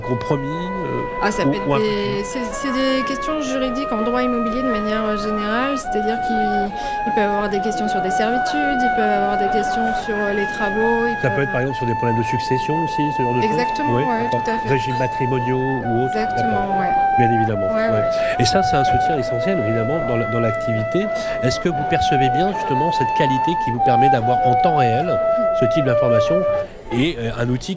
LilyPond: \new Staff \with { instrumentName = "flute" } { \time 4/4 \tempo 4 = 72 b'2. cis''4 | dis''2. fis''4 | gis''4 fis''2. | gis''2 a''2~ |
a''2. fis''4 | g''4 e''4 fis''4 e''4~ | e''2 fis''4 a''4~ | a''8 g''8 fis''4 e''4 d''4 | }